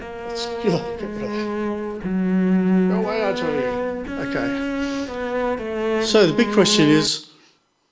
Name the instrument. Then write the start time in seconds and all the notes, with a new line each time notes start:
cello
0.00 A#3
0.98 G#3
2.03 F#3
3.03 B3
4.07 C#4
5.08 B3
5.57 A3
6.08 G#3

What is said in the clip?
let's get rid of that. Go away, I tell you. Okay. So the big question is